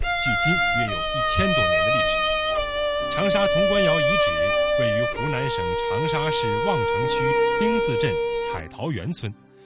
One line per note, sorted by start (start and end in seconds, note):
0.03 0.88 F5
0.88 2.57 D#5
2.57 5.14 D5
5.15 8.58 A#4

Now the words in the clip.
距今约有一千多年的历史。长沙潼关窑遗址位于湖南省长沙市望城区丁字镇彩陶园村，